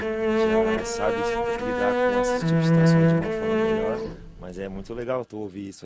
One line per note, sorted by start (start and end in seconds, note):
0.00 0.79 A3
0.79 1.59 A#3
1.59 2.40 B3
2.41 3.22 E3
3.24 4.05 A3